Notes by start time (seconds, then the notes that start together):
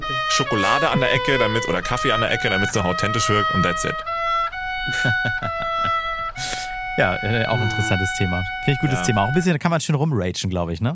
0.01 D#5
0.45 C#5
0.89 B4
1.82 D#5
2.27 F#5
2.73 D#5
4.05 E5
4.51 F#5
5.41 E5
6.34 F#5